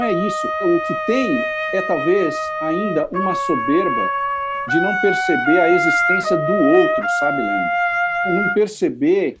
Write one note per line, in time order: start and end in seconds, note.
0.00 3.09 D#5
3.13 4.68 C#5
4.68 5.45 F#5
5.45 6.23 F5
6.23 7.01 D#5
7.02 8.57 F5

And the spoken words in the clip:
é isso. O que tem é talvez ainda uma soberba de não perceber a existência do outro, sabe, Leandro? Não perceber